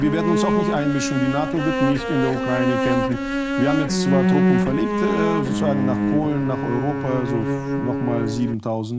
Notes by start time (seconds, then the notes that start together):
0.01 G#3
0.77 C#4
1.57 C4
1.96 A#3
2.33 C4
3.12 C#4
3.88 F#3
4.67 G#3
5.48 G#2
6.22 C#3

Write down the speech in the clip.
Wir werden uns auch nicht einmischen. Die NATO wird nicht in der Ukraine kämpfen. Wir haben jetzt zwar Truppen verlegt, äh, sozusagen nach Polen, nach Europa, so nochmal 7000